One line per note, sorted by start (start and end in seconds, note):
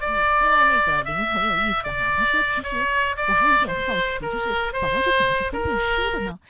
0.00 1.05 D5
1.05 1.83 E5
1.83 2.62 D5
2.63 3.16 C#5
3.16 3.67 D5
3.67 4.19 C5
4.22 4.72 A#4
4.72 5.51 C5
5.52 6.31 A#4